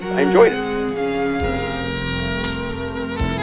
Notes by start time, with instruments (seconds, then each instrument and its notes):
0.00 cello F#3, viola F#4, violin A#4 F#5
0.47 cello G#3, viola C4, violin G#4
0.95 cello C#3, viola C#4, violin F5
1.43 viola C4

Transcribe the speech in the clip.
i enjoyed it